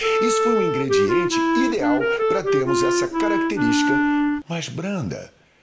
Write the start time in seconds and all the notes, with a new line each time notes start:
0.01 A4
0.87 G4
1.08 F4
1.29 E4
1.79 D4
1.99 A#4
2.18 A4
2.43 G4
2.64 F4
3.10 E4
3.53 D4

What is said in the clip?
Isso foi um ingrediente ideal para termos essa característica mais branda,